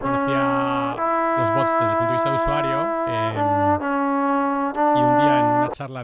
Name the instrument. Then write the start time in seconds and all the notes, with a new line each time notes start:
trombone
0.01 C#4
0.97 E4
3.34 D4
3.80 C#4
4.74 D4